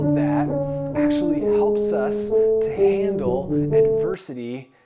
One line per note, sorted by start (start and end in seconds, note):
0.00 0.46 D4
0.48 0.93 C#4
0.94 1.39 D4
1.39 2.29 G#3
2.29 2.75 A3
2.77 3.22 G3
3.25 3.47 F#3
3.47 3.70 D3
3.70 4.14 A3